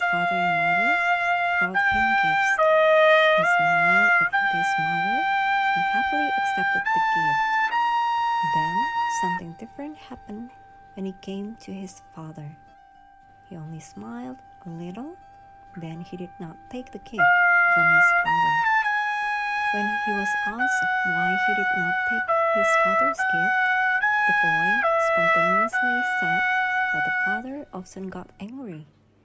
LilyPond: \new Staff \with { instrumentName = "trumpet" } { \time 4/4 \tempo 4 = 70 f''2 g''4 dis''4 | f''4 g''2. | a''4 ais''2 g''4~ | g''1~ |
g''1 | f''4~ f''16 ais''8 a''16 gis''2 | fis''2 e''4 fis''4 | gis''4 e''4 fis''2 | }